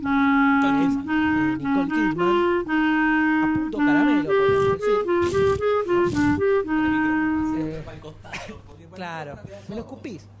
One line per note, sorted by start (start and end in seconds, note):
0.00 1.04 C#4
1.04 1.57 D#4
1.60 1.86 C#4
1.86 2.13 D#4
2.15 2.65 F4
2.65 3.71 D#4
3.75 4.25 D4
4.25 4.78 G4
4.78 5.05 G#4
5.05 5.30 F4
5.30 5.57 G4
5.58 5.84 G#4
5.85 6.11 F4
6.11 6.37 D4
6.37 6.64 G4
6.64 7.70 D#4